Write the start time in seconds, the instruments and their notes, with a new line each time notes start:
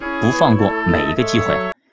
0.00 bassoon C#4, clarinet E4, oboe G#4, flute C#5
0.29 bassoon B3
0.57 bassoon A3, oboe A4
0.89 flute D#5
1.15 bassoon G#3, clarinet A4, oboe C#5, flute E5
1.44 bassoon F#3